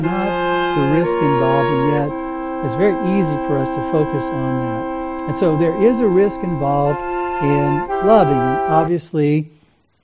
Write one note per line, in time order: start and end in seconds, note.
0.00 1.01 F3
0.00 2.03 F4
0.00 1.03 C5
0.00 1.02 G#5
1.01 2.03 A#3
1.01 2.01 C#5
1.01 2.03 A#5
2.01 6.84 C4
2.01 6.85 E4
2.01 8.88 C5
2.01 6.84 G5
6.84 7.86 F4
6.84 7.87 F4
6.84 7.86 A5
7.87 8.88 E4
7.87 8.88 G4
7.87 8.88 G5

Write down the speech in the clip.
not the risk involved, and yet it's very easy for us to focus on that. And so there is a risk involved in loving, and obviously,